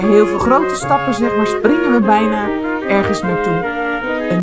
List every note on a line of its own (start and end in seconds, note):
0.00 0.39 C#4
0.00 0.39 F4
0.00 0.42 G#4
0.00 0.60 C#5
0.39 0.79 F#3
0.39 0.79 F#4
0.39 0.60 A#4
0.60 0.80 C5
0.60 0.79 D#5
0.79 1.20 C#3
0.79 1.41 G#4
0.79 1.21 C#5
0.79 1.19 F5
1.20 1.61 G#3
1.20 1.62 C5
1.20 1.62 D#5
1.41 1.61 F#4
1.61 2.00 A#3
1.61 2.01 F4
1.61 2.03 A#4
1.61 2.01 C#5
2.00 2.19 C4
2.00 3.62 D#4
2.00 2.42 G#4
2.00 2.41 C5
2.19 2.39 C#4
2.42 2.83 D#4
2.42 2.62 G4
2.42 2.82 A#4
2.62 2.80 F4
2.80 3.02 C4
2.80 3.21 G4
2.80 3.22 D#5
3.02 3.22 A#3
3.22 3.60 G#3
3.22 3.62 C5
3.22 4.02 F5
3.60 4.00 A#3
3.60 4.01 D4
3.60 4.19 A#4
4.01 4.40 B3
4.01 4.40 D#4
4.01 4.40 D#5
4.19 4.40 G#4